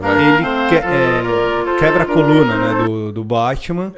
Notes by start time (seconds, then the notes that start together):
0.01 A#3 D4 A#4 F5
0.39 A3 C4 C5
0.81 F3 F4 A4
1.02 D#5
1.22 A#3 A#4 D5
1.65 F4 A4 C5
1.87 D#4
2.07 D4 A#4
2.46 C4 D#4 C5
2.69 A4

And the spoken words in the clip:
Vai. Ele que- é, quebra a coluna né, do, do Batman.